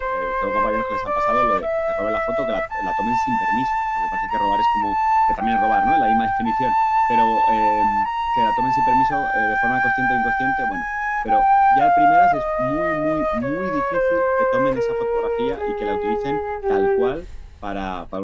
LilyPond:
\new Staff \with { instrumentName = "flute" } { \time 4/4 \tempo 4 = 112 c''2 d''4 e''4~ | e''4 a''2. | ais''4 a''4 g''2 | a''2. ais''4 |
a''4 g''2. | gis''4 g''4 f''4 dis''4~ | dis''4 cis''4 c''4. ais'8~ | ais'4 gis'2 g'4 | }